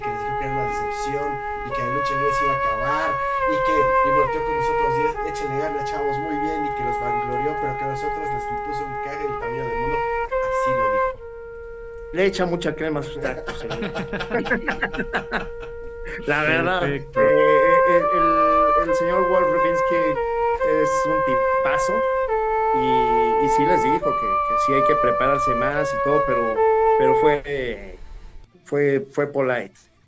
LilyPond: \new Staff \with { instrumentName = "flute" } { \time 4/4 \tempo 4 = 70 gis'2 cis''2 | c''4 ais'4 gis'2~ | gis'2. ais'4 | c''4 ais'2.~ |
ais'1 | c''4 d''4 c''4. ais'8 | c''2 a'2 | d''2 cis''4 a'4 | }